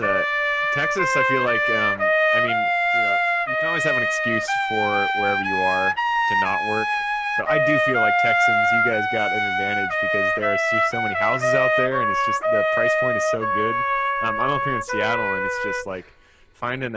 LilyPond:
\new Staff \with { instrumentName = "trumpet" } { \time 4/4 \tempo 4 = 121 d''2 c''4 d''4 | dis''4 f''2 dis''4~ | dis''4 g''2 gis''4 | ais''4 gis''2 dis''4 |
f''2 fis''2 | dis''4 e''4 fis''8 e''8 dis''4 | cis''4 dis''2 cis''4~ | cis''2 b'2 | }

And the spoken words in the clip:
yeah. uh Texas, I feel like, um, I mean, you know, you can always have an excuse for wherever you are to not work. But I do feel like Texans, you guys got an advantage because there's just so many houses out there, and it's just the price point is so good. Um, I'm up here in Seattle, and it's just like finding